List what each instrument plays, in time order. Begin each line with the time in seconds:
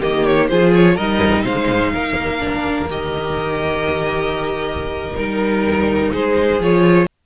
0.00 cello D#3, viola A#3, violin G4 D#5
0.25 violin C#5
0.48 cello F3, viola F4, violin G#4 C5
0.74 violin C#5
0.95 cello G3, viola D#4, violin A#4 D#5
1.44 cello G#3, violin C5 F5
1.92 cello A#3, violin A#4
2.39 viola D4
2.88 cello D#3, viola G4, violin D#5
5.14 cello G3, viola D#4, violin A#4
6.11 cello G#3, violin G#4 C5
6.59 cello F3, viola F4, violin C#5